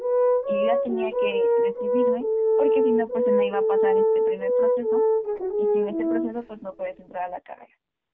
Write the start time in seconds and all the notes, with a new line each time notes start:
0.00 B4
0.43 C#5
0.88 F#4
1.11 B4
1.31 A#4
1.75 B4
2.20 A4
3.09 B4
3.50 A4
4.38 B4
4.81 A4
5.24 G#4
5.39 F#4
5.49 G#4
5.89 E4